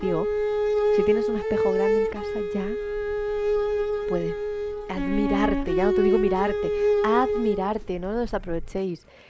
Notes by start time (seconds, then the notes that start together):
0.00 G#4
1.41 A4
2.15 G#4
4.95 C#4
5.66 F#4
6.35 G#4